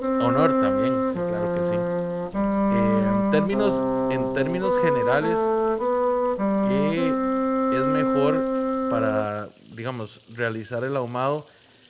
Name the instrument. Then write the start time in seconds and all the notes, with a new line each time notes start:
bassoon
0.00 C4
1.14 F3
2.33 G3
3.49 C3
4.60 B3
5.20 A3
5.78 B3
6.37 G3
6.94 C4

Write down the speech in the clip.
honor también, sí, claro que sí. Eh, en, términos, en términos generales, ¿qué es mejor para, digamos, realizar el ahumado